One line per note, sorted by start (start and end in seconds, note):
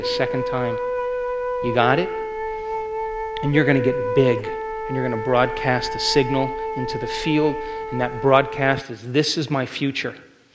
0.00 1.76 B4
1.77 3.52 A4
3.52 4.40 B4
4.42 8.82 A4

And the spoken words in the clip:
a second time. You got it? And you're going to get big and you're going to broadcast a signal into the field, and that broadcast is this is my future.